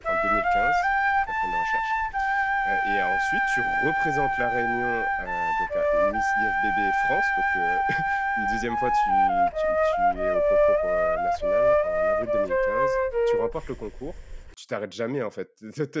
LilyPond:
\new Staff \with { instrumentName = "flute" } { \time 4/4 \tempo 4 = 142 e''4 f''4 g''4 a''4~ | a''4 g''2.~ | g''1~ | g''8 a''4 d''4 g''4.~ |
g''1~ | g''8 gis''4 g''8 f''8 dis''4 f''8 | dis''8 d''4 dis''4 f''8 d''4 | dis''4 d''8 c''4. ais'4 | }